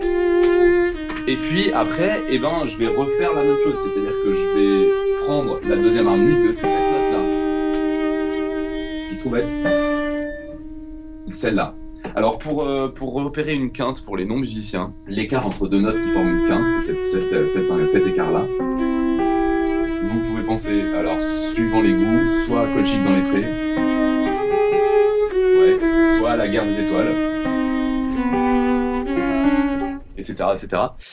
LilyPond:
\new Staff \with { instrumentName = "viola" } { \time 4/4 \tempo 4 = 64 f'4 dis'2 gis'4 | g'2 f'4 dis'4~ | dis'2 d'4 dis'4~ | dis'1~ |
dis'4 e'4 fis'2 | e'2 dis'4 e'4 | cis'4 dis'4 gis'4 fis'8 e'8 | dis'2 b4 cis'4 | }